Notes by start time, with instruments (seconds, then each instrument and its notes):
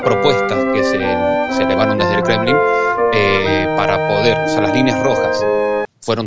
0.00 tuba G3, trombone G4, horn B4, trumpet F5
0.50 tuba C4, horn C5, trumpet E5
0.77 trumpet D5
0.99 tuba B3, trombone D4, horn D5, trumpet G5
1.48 tuba C4, trombone E4, horn C5
1.96 tuba F3, trombone F4, trumpet A5
2.21 trombone E4, trumpet G5
2.45 tuba A3, trombone F4, trumpet F5
2.94 tuba A#3, horn A#4, trumpet D5
3.43 tuba D#3, trombone D#4, trumpet G5
4.42 tuba D#4
4.64 tuba D4
4.88 tuba C4, horn C5
5.13 tuba A#3
5.38 tuba G#3, trumpet G#5